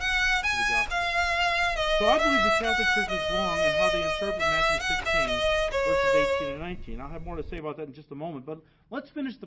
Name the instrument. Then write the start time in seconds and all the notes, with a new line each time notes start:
violin
0.00 F#5
0.42 G#5
0.90 F5
1.76 D#5
2.19 E5
2.64 F#5
3.07 D#5
4.39 E5
4.79 F#5
5.05 E5
5.27 D#5
5.71 C#5